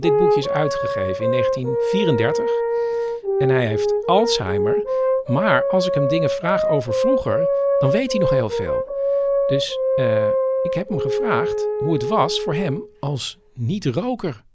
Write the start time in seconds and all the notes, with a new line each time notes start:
0.02 G#4
0.42 C#5
1.19 C5
1.64 A#4
3.23 G4
3.64 G#4
4.03 A#4
4.44 G#4
4.84 C5
5.26 C#5
6.42 D#5
6.85 C5
7.23 C#5
8.06 C5
8.49 A#4
8.65 C5
8.87 C#5
9.68 C5
10.88 G#4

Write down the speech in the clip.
dit boekje is uitgegeven, in 1934. En hij heeft Alzheimer. Maar als ik hem dingen vraag over vroeger, dan weet hij nog heel veel. Dus eh, ik heb hem gevraagd hoe het was voor hem als niet-roker